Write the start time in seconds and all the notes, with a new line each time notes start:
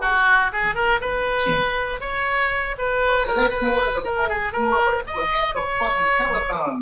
0.01 F#4
0.52 G#4
0.74 A#4
1.01 B4
2.00 C#5
2.77 B4
3.27 A#4
3.49 B4
4.04 A#4
4.28 G#4
4.52 A#4
5.06 D#5
5.55 C#5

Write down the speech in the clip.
was The next morning, the phone blew up like we were having a fucking telethon,